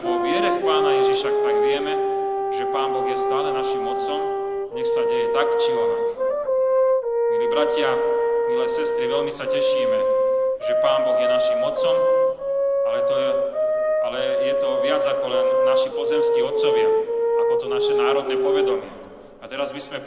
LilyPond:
\new Staff \with { instrumentName = "horn" } { \time 4/4 \tempo 4 = 102 f'4 g'4 gis'4 g'4~ | g'1 | ais'2~ ais'8 c''16 d''16 c''4 | ais'1 |
c''2 dis''2 | c''4 cis''2 dis''4 | cis''2 c''4 ais'4 | a'4 ais'4 gis'4 g'4 | }